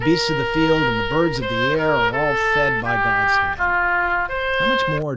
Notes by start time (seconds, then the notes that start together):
0.00 A#4
1.41 C5
1.78 A#4
2.12 A4
2.84 G4
3.58 F4
4.29 C5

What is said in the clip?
beasts of the field and the birds of the air are all fed by God's hand. How much more